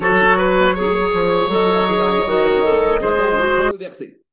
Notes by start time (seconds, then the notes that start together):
0.00 F#3 F#4 A4 C#5
0.37 B4
0.75 G#4 C#5
1.13 F3
1.48 F#3 A4 D#5
1.87 G#4
2.26 D#3 F#4
2.63 A4
3.00 G#3 G#4 C5
3.37 F#4